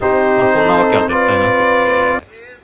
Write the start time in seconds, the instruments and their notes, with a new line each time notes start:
0.00 tuba C4, trombone D#4, horn G4, trumpet C5
0.54 horn A4
1.09 trombone F4, horn B4, trumpet D5